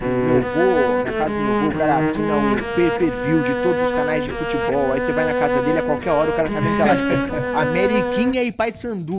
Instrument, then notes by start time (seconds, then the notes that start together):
cello
0.01 B2
0.41 B3
1.08 A3
1.27 G#3
1.73 D#3
2.15 G#3
2.59 A#3
3.00 B3
4.30 A#3
4.73 B3
6.02 A#3
6.48 G#3
6.86 C#4
7.28 B3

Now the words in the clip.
Meu vô, na casa do meu vô, o cara assina o pay-per-view de todos os canais de futebol. Aí você vai na casa dele, a qualquer hora o cara tá vendo, sei lá, tipo, Ameriquinha e Paysandu.